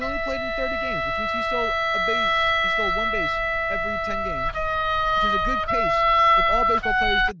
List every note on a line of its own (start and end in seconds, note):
0.00 4.53 E5
4.53 5.67 D#5
5.67 6.80 E5
6.82 7.31 F#5